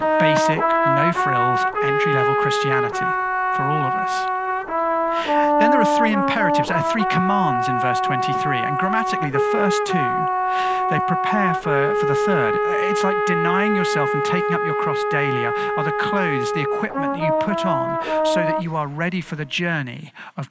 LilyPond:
\new Staff \with { instrumentName = "trombone" } { \time 4/4 \tempo 4 = 103 dis'4 e'4 fis'4 gis'4~ | gis'4 fis'2. | e'4 d'4. cis'8 d'8 e'8 | fis'1 |
gis'4 fis'2. | gis'1~ | gis'1~ | gis'4 cis'8 dis'8 e'4 dis'4 | }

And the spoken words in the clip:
basic, no frills, entry level Christianity for all of us. Then there are three imperatives, there are three commands in verse 23. And grammatically, the first two, they prepare for, for the third. Uh, it's like denying yourself and taking up your cross daily are, are the clothes, the equipment that you put on so that you are ready for the journey of